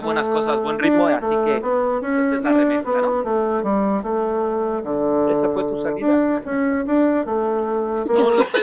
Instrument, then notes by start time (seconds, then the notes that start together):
bassoon
0.01 A3
0.79 D4
1.20 A3
1.62 B3
2.01 C#4
2.43 D4
2.84 B3
3.24 A3
3.63 G3
4.02 A3
4.83 D3
6.00 D4
6.45 C#4
6.86 D4
7.25 A3
8.07 A#3